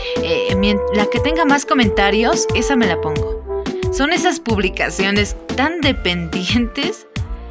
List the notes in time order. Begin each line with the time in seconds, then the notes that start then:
0.00 B4
1.63 A4
3.45 G4
3.67 F#4
4.05 E4